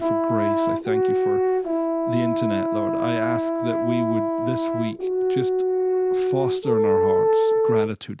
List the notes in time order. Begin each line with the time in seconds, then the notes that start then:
0.00 E4
0.85 F#4
1.64 E4
4.99 F#4
6.63 A4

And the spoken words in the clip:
for grace. I thank you for the internet, Lord. I ask that we would this week just foster in our hearts gratitude,